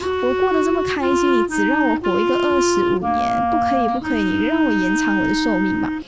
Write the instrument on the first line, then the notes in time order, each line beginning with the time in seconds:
clarinet
0.00 F#4
1.00 F4
1.48 D#4
2.01 F4
3.00 A#3
4.00 D#4